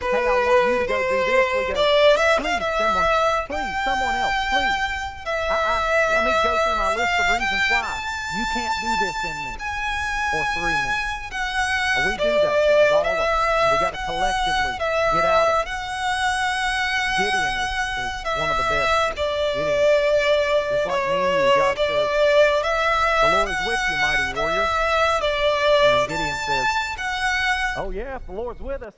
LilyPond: \new Staff \with { instrumentName = "violin" } { \time 4/4 \tempo 4 = 69 b'4 c''4 d''8 e''16 f''16 e''4 | g''2 e''2 | f''8 g''8 a''2 gis''4~ | gis''4 fis''4 d''4 e''4 |
fis''4 e''4 fis''2~ | fis''4 e''4 d''2 | cis''4 d''4 e''4 fis''4 | e''4 d''4 a''4 fis''4 | }